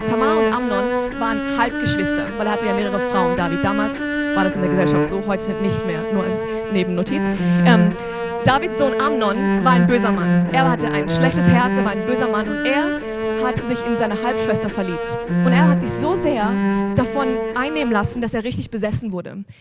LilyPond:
\new Staff \with { instrumentName = "cello" } { \time 4/4 \tempo 4 = 106 a4 b4 cis'4 d'4 | ais4 b4 cis'4 d'4 | d4 a2.~ | a8 g8 f4 ais4 a4~ |
a8 g8 f8 g8 f8 e8 d8 e8 | f8 g8 a4 d'4 a4 | ais4 a4 ais4 f4 | ais,4 g4 a4 ais4 | }